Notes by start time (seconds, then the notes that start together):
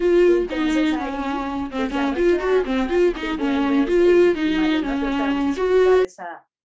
0.00 F4
0.50 D#4
0.98 C#4
1.70 C4
1.90 C#4
2.16 F4
2.39 F#4
2.65 C4
2.89 F4
3.15 D#4
3.38 C#4
3.87 F4
4.35 D#4
4.82 C#4
5.56 F#4